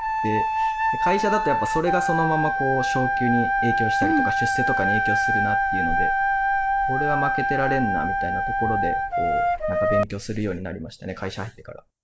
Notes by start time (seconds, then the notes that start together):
0.00 A5
1.85 G5
9.11 F5
9.60 D#5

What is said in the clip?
で、会社だとやっぱそれがそのままこう、昇給に影響したりとか、出世とかに影響するなっていうので、これは負けてられんな、みたいなところで、こう、なんか勉強するようになりましたね、会社入ってから。